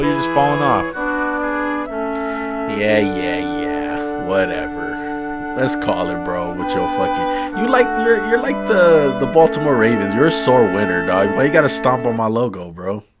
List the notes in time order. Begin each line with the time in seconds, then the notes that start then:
0.00 E3 E4 G#4 B4
0.46 C#5
0.92 B3 D4 F#4 D5
1.42 G#4
1.85 A3 C#4 A4 E5
2.80 D3 D4 F#5
5.64 D4
6.56 B3 B4 G5
7.51 A3 F#4 F#5
8.43 G3 B4 E5
9.35 A3 C#4 A4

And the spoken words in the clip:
You're just falling off. Yeah, yeah, yeah. Whatever. Let's call it, bro. With your fucking, you like you're you're like the the Baltimore Ravens. You're a sore winner, dog. Why you got to stomp on my logo, bro?